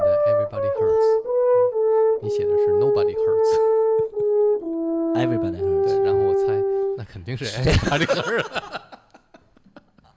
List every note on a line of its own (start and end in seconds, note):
0.00 0.48 D5
0.53 0.75 C#5
0.75 1.23 A4
1.24 1.72 B4
1.72 2.20 A4
2.22 3.13 G#4
3.13 4.09 A4
4.12 4.60 G#4
4.61 5.57 E4
5.57 7.01 G4